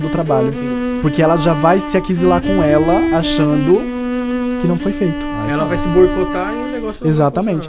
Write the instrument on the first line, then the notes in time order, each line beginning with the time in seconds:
viola
0.00 D4
0.27 A3
0.52 B3
1.04 D4
2.16 C4
2.43 D4
2.68 E4
3.21 D4
3.48 C4
3.74 B3
4.79 D4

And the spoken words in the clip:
do trabalho. Sim. Porque ela já vai se aquisilar com ela, achando que não foi feito. Aí Ela tá. vai se boicotar e o negócio não vai Exatamente.